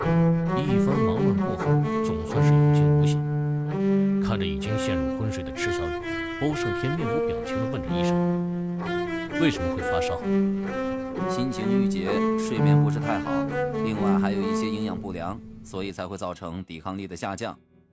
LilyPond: \new Staff \with { instrumentName = "double bass" } { \time 4/4 \tempo 4 = 129 e4 fis8 g8 a8 g8 fis8 d8 | a4 d2. | g2 c'2 | f'4 e'4 f'4 ais4 |
c'4 f2 f'8 e'8 | d'8 c'8 b4 g4 c'4 | fis4 g4 a4 d4 | d'8 cis'8 b8 a8 g4 a4 | }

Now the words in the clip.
一番忙乱过后，总算是有惊无险。看着已经陷入昏睡的池小雨，欧胜天面无表情的问着医生。为什么会发烧？心情郁结，睡眠不是太好，另外还有一些营养不良，所以才会造成抵抗力的下降。